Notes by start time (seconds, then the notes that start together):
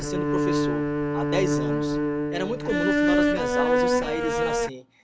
0.00 D3
2.69 D4
3.36 B3
4.02 A#3